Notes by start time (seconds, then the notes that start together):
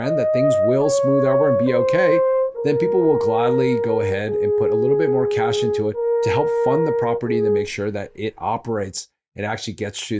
0.00 D#5
0.80 C#5
1.65 C5
2.54 A#4
4.24 G#4
5.93 A#4
7.24 G#4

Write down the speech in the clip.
end, that things will smooth over and be okay, then people will gladly go ahead and put a little bit more cash into it to help fund the property to make sure that it operates and actually gets through